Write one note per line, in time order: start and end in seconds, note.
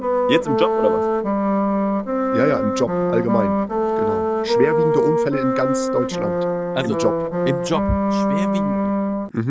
0.00 0.41 B3
0.45 1.23 A3
1.23 2.04 G3
2.04 2.85 C4
2.86 3.26 F3
3.26 3.66 G3
3.68 4.47 A3
4.47 5.28 A#3
5.30 6.10 C4
6.10 6.89 F3
6.89 7.30 E3
7.30 7.71 F3
7.71 9.29 G3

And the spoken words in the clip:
Jetzt im Job oder was? Ja, ja, im Job allgemein. Genau. Schwerwiegende Unfälle in ganz Deutschland. Also- Im Job. Im Job. Schwerwiegend.